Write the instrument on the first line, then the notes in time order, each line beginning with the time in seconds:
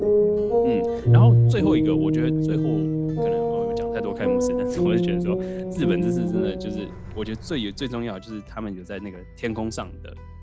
tuba
0.00 G#3
0.50 A#3
1.05 A#2
1.58 D#3
3.16 A#3
4.22 B3
4.76 F3
5.26 F#3
5.81 F3
6.33 F#3